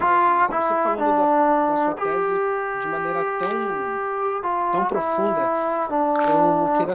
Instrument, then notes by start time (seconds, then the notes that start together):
trombone
0.00 F4
0.51 E4
0.98 D4
1.98 G4
4.42 F4
4.93 E4
5.89 D4